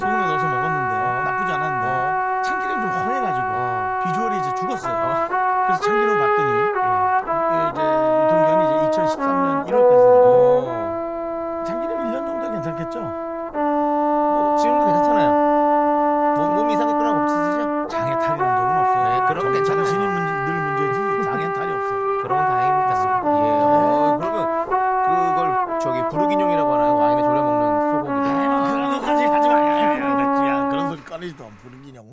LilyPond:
\new Staff \with { instrumentName = "trombone" } { \time 4/4 \tempo 4 = 62 fis'1~ | fis'4 e'8 fis'8 gis'4 fis'8 e'8 | dis'4. cis'8 b4 e'4~ | e'2 d'2~ |
d'2~ d'8 e'8 fis'4 | g'2. fis'4 | d'4 e'8 fis'4 e'8 d'4~ | d'4 cis'4 d'4 cis'4 | }